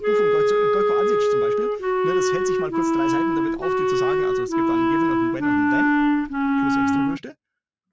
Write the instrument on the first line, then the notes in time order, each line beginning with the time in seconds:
clarinet
0.00 G#4
1.79 F#4
2.69 E4
3.58 F#4
4.48 E4
5.38 D4
6.28 C#4